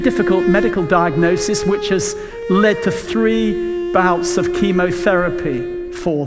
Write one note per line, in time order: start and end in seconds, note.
0.00 0.76 F4
0.76 2.28 G#4
2.31 3.03 A#4
3.03 6.07 F4